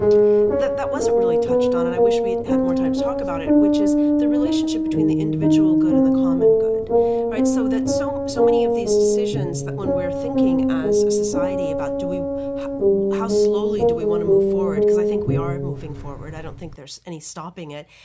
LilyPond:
\new Staff \with { instrumentName = "tuba" } { \time 4/4 \tempo 4 = 122 gis4 cis'4 ais4 b4 | ais4 c'4 cis'4 d'4~ | d'4 dis'4 dis4 dis'4 | c'4 a4 ais4 c'4 |
cis'4 ais4 gis4 cis4 | cis'4 c'4 gis4 cis'4~ | cis'2 g4 gis4 | ais8 gis8 g4 gis4 cis4 | }